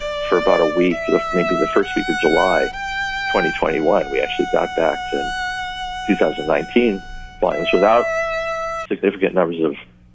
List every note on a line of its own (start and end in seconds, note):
0.00 0.89 D5
0.90 1.81 E5
1.82 2.73 F#5
2.73 3.64 G5
3.66 7.50 F#5
7.50 8.86 E5